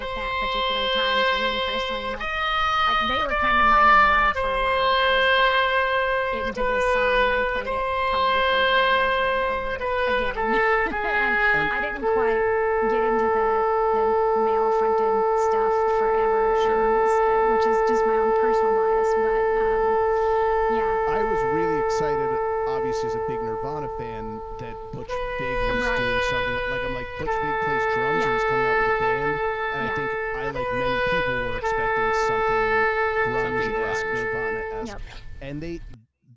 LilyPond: \new Staff \with { instrumentName = "oboe" } { \time 4/4 \tempo 4 = 55 c''2 dis''4 d''4 | c''2 b'4 c''4~ | c''4 b'8 a'8 gis'4 a'4~ | a'1~ |
a'1~ | a'2. b'4~ | b'4 a'2. | b'4 a'2. | }